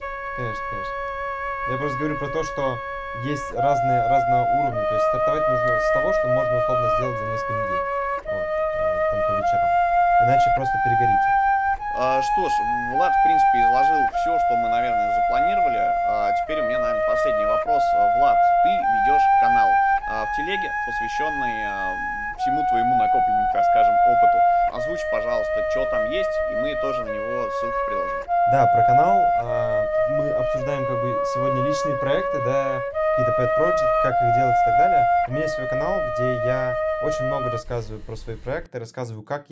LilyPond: \new Staff \with { instrumentName = "flute" } { \time 4/4 \tempo 4 = 51 cis''2. f''4 | dis''2 cis''4 dis''4 | f''4 g''4 gis''4 g''4 | f''2 dis''4 f''4 |
g''4 gis''2 fis''4 | f''4 dis''2 cis''4 | f''4 dis''4 cis''2 | dis''4 f''4 dis''2 | }